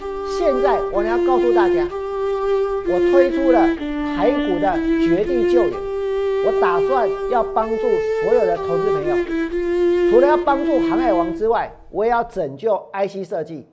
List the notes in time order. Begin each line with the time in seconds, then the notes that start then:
0.00 G4
0.94 F4
1.90 G4
2.84 F4
3.29 E4
3.78 D4
4.72 E4
5.24 F4
5.72 G4
7.62 A4
8.55 G4
9.03 F4
9.27 E4
9.50 F4
10.46 E4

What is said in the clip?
现在我要告诉大家，我推出了台股的绝地救援，我打算要帮助所有的投资朋友。除了要帮助航海王之外，我也要拯救 IC 设计。